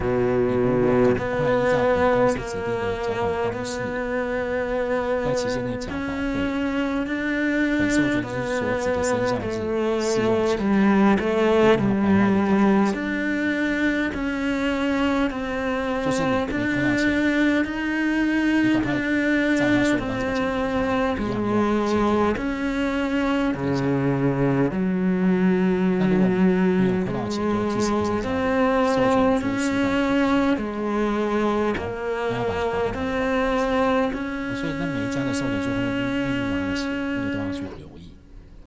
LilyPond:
\new Staff \with { instrumentName = "cello" } { \time 4/4 \tempo 4 = 51 b,4 b4 ais4 b4~ | b4 cis'4 d'4 b4 | a4 g8 a8 g4 d'4 | cis'4 c'4 d'4 dis'4 |
d'4 c'4 gis4 cis'4 | cis4 fis2 gis4 | c'4 cis'4 gis4 ais4 | c'4 cis'2. | }